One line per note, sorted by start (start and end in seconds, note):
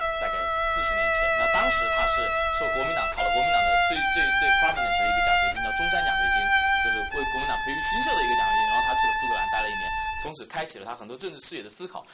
0.00 3.16 E5
3.16 3.95 F5
3.95 4.74 G5
4.75 5.54 F5
5.55 7.10 G5
7.10 10.26 A5